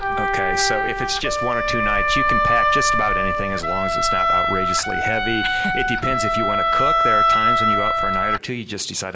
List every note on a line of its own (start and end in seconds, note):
0.00 1.20 G4
1.23 3.62 D5
3.62 4.82 E5
4.82 6.02 F#5
6.02 8.38 E5